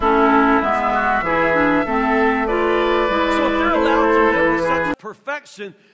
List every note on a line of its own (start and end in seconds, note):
0.00 0.59 A3
0.00 0.62 C#4
0.00 0.93 E4
0.00 0.62 A4
0.62 1.21 G#3
0.62 1.24 B3
0.62 2.46 E5
0.94 1.24 F#4
1.21 1.83 E3
1.21 1.53 E4
1.21 1.85 G#4
1.53 1.84 D4
1.85 3.09 A3
1.85 2.48 C4
1.85 2.47 A4
2.46 3.09 F4
2.46 4.01 B4
2.46 3.70 D5
3.09 3.71 G#3
3.09 4.80 E4
3.73 4.34 A3
3.73 4.31 C5
4.01 4.62 A4
4.31 4.94 E3
4.31 4.93 B4
4.62 4.93 G#4
4.84 4.94 D4